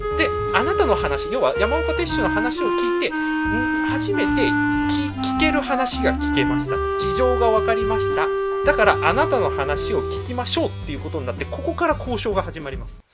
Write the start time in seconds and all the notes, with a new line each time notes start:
0.00 G#4
1.51 A#4
2.06 D#4
2.54 F4
3.08 D#4
4.10 D4
5.13 C4
5.64 B3
5.92 C4
6.17 D4
6.65 G4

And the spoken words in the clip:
であなたの話要は山岡鉄舟の話を聞いてん初めて聞聞ける話が聞けました。事情が分かりました。だからあなたの話を聞きましょうっていうことになってここから交渉が始まります。